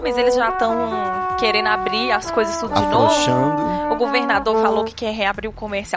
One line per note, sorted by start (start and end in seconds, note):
0.00 0.44 B3
0.46 0.68 F#4
0.68 0.90 E4
0.90 2.24 F#4
2.24 2.68 E4
2.69 4.01 D4
4.01 4.46 C#4
4.46 4.90 A3